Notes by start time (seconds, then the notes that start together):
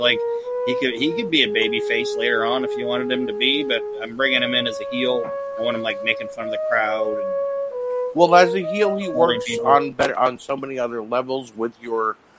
0.00 A#4
0.43 B4
0.88 A#4
1.33 G#4
4.17 C#5
6.40 D#5
6.84 C#5
7.71 B4
8.17 A#4
8.60 D#5
9.01 C#5
9.25 B4
9.49 A#4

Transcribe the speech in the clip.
Like He could he could be a baby face later on if you wanted him to be, but I'm bringing him in as a heel. I want him like making fun of the crowd and Well, as a heel, he works people. on better on so many other levels with your